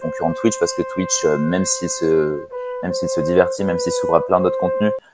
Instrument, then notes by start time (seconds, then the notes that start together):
horn
0.00 C5
2.50 B4
2.87 C5
3.58 B4
4.28 C5